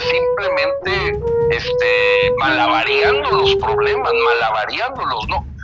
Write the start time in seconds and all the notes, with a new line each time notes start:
0.00 B4
0.41 C#5
0.82 F#4
1.00 G#4
1.21 A#4
1.64 B4
2.43 D#4
2.84 G#4
3.26 G4
3.64 G#4
4.05 A#4